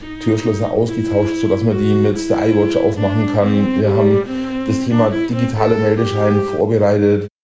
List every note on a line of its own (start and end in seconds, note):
0.02 0.87 D#4
0.88 1.70 E4
1.70 2.13 F#4
2.14 2.96 E4
2.96 3.39 D4
3.42 3.83 C4
3.83 4.25 G3
4.26 4.89 C4
4.90 5.11 D4
5.11 5.32 E4
5.32 5.53 C4
5.56 5.97 A4
5.97 6.60 G4